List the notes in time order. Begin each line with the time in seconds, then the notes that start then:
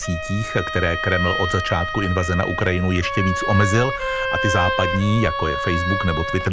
0.01 D#5
3.01 C#5
3.99 C5
4.99 C#5